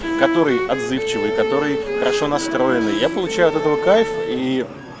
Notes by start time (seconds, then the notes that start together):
0.02 E4
0.46 F#4
0.70 G#4
0.96 A4
1.85 G#4
2.31 E4
3.24 A4